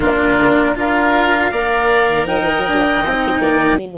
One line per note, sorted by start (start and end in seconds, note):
0.00 0.75 A#3
0.00 0.75 D4
0.00 0.74 F4
0.00 0.78 A#4
0.75 1.52 D4
0.75 1.51 F4
0.75 1.51 A#4
0.75 2.26 F5
1.51 2.26 A#3
1.51 3.03 A#4
1.51 2.27 D5
2.26 2.64 D#4
2.26 3.41 D#5
2.26 3.78 G5
2.68 3.05 D4
3.05 3.39 C4
3.05 3.79 D#4
3.39 3.77 A#3
3.39 3.78 D5